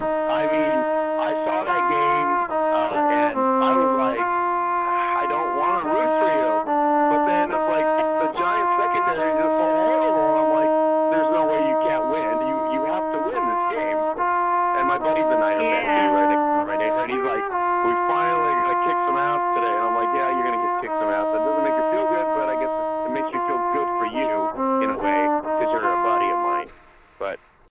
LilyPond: \new Staff \with { instrumentName = "trombone" } { \time 4/4 \tempo 4 = 72 dis'2 f'4 dis'8 d'8 | c'4 f'2 dis'4 | d'4 dis'4 f'4 dis'4~ | dis'1 |
f'8 dis'8 f'4 dis'4 d'4 | dis'8 g'8 f'2.~ | f'4 dis'2. | f'4 dis'8 c'8 d'8 dis'8 f'4 | }